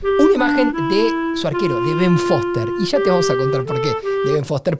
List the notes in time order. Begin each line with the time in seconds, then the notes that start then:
0.02 G4
0.36 D4
0.72 E4
1.51 F4
2.92 G4
3.65 A4
4.02 G4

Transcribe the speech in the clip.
una imagen de su arquero, de Ben Foster. Y ya te vamos a contar por qué, de Ben Foster.